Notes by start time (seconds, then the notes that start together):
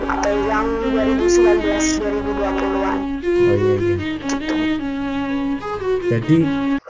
0.00 C#4
0.81 C4
1.19 F4
1.59 D#4
2.02 C#4
3.22 F4
3.57 F#4
3.79 F4
3.98 D#4
4.21 C#4
4.40 D#4
4.79 C#4
5.60 G#4
5.80 F#4
6.01 F4
6.23 D#4
6.40 C#4